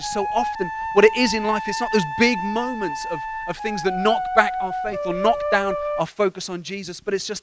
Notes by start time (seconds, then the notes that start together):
0.00 G#5
0.54 A5
3.57 G#5
3.84 F#5
4.91 D5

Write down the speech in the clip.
So often, what it is in life, it's not those big moments of, of things that knock back our faith or knock down our focus on Jesus, but it's just